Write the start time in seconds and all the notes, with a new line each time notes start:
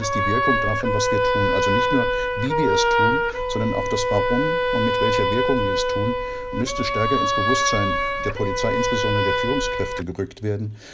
0.00 C#5
0.83 B4
2.49 A#4
3.33 B4
6.65 C#5
8.35 B4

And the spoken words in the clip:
ist die Wirkung davon, was wir tun. Also nicht nur, wie wir es tun, sondern auch das Warum und mit welcher Wirkung wir es tun, müsste stärker ins Bewusstsein der Polizei, insbesondere der Führungskräfte, gerückt werden.